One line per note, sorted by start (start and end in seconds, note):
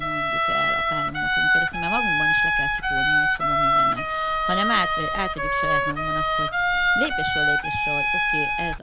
0.00 1.11 E5
1.13 1.70 F#5
1.73 2.82 G#5
2.82 3.38 F#5
3.39 3.95 E5
3.96 5.36 D#5
5.36 5.93 C#5
5.95 6.51 D#5
6.51 7.08 F5
7.09 7.62 F#5
7.62 8.76 G#5